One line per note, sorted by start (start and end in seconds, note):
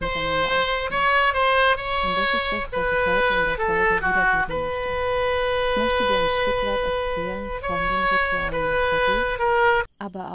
0.01 0.90 C5
0.90 1.33 C#5
1.33 1.76 C5
1.76 2.66 C#5
2.72 3.58 B4
3.58 4.01 A4
4.01 4.46 F#4
4.49 7.62 B4
7.62 8.51 C#5
8.52 9.38 B4
9.38 9.83 A#4